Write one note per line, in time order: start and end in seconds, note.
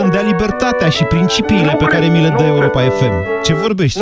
0.00 0.50 F#3
0.00 0.94 F#4
0.00 0.46 A#4
0.00 0.48 C#5
0.48 0.94 B3
0.48 0.94 B4
0.48 0.94 D5
0.94 1.40 C#4
0.94 1.42 E4
0.94 2.33 A4
0.94 1.15 E5
1.15 1.27 F#5
1.28 1.39 G5
1.42 2.11 D4
1.42 3.24 D4
1.42 2.79 F#5
2.13 2.32 C#4
2.32 2.54 B3
2.32 3.25 B4
2.54 2.77 A3
2.79 3.25 G3
2.79 3.68 E5
3.24 3.68 A3
3.24 3.68 C#4
3.24 3.48 A4
3.48 3.68 G4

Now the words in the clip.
să-mi dea libertatea și principiile Nu pe cred, care mi le nu dă cred. Europa FM. Ce vorbești?